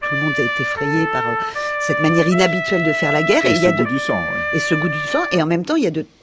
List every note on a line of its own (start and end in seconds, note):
0.01 0.76 D5
0.76 1.53 A4
1.54 2.31 D5
2.31 3.85 E5
3.85 5.38 D5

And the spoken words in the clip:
Tout le monde est effrayé par cette manière inhabituelle de faire la guerre. Et, et ce goût du sang. Et ce goût du sang. Et en même temps, il y a de